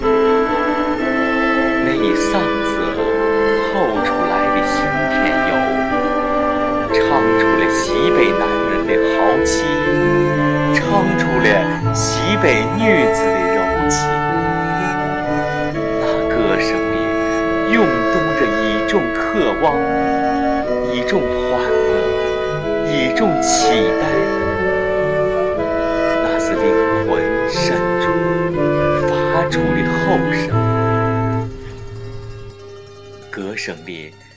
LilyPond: <<
  \new Staff \with { instrumentName = "flute" } { \time 4/4 \tempo 4 = 61 a'4 e''4 d''4 c''4 | d''4 e''4 d''4 c''4 | d''4 c''8 b'8 c''4 b'4 | a'4 e''4 fis''2 |
e''1 | fis''4 dis''2 e''4 | cis''4 d''4 e''4 c''8 b'8 | c''4 d''8 c''8 b'4 a'4 | }
  \new Staff \with { instrumentName = "oboe" } { \time 4/4 e'4 a'4 b'4 a'4 | g'2. a'4 | b'4 a'2 gis'4 | e'4 a'2~ a'8 b'8 |
cis''1~ | cis''4 b'2. | a'2 b'4 a'8 gis'8 | a'4 b'8 a'8 gis'4 e'4 | }
  \new Staff \with { instrumentName = "viola" } { \time 4/4 c'8 d'8 e'2. | d'4 c'4 d'4 e'4 | f'8 e'4. f'8 d'8 b8 c'16 d'16 | cis'2 d'2 |
e'1 | cis'4 fis'2 e'4~ | e'4 fis'4 e'2 | f'2 b8 c'16 d'16 c'4 | }
  \new Staff \with { instrumentName = "tuba" } { \time 4/4 a8 b8 c'4 gis4 a4 | b4 c'4 b4 a4 | gis4 a4 d4 e4 | a,4 a4 d8 e8 fis8 d8 |
a1 | ais4 b4 a4 gis4 | a8 g8 fis4 gis4 a4 | f8 e8 d4 e4 a,4 | }
>>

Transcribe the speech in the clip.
那以嗓子吼出来的新天游，唱出了西北男人的豪气，唱出了西北女子的柔情。那歌声里涌动着一种渴望，一种欢乐，一种期待。那是灵魂深处发出的吼声。歌声里